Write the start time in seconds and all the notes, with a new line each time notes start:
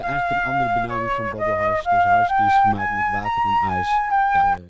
0.01 F5
0.88 C#5
1.37 D#5
1.84 F5
2.28 G5
2.76 G#5
3.23 A#5
3.68 G#5
4.10 G5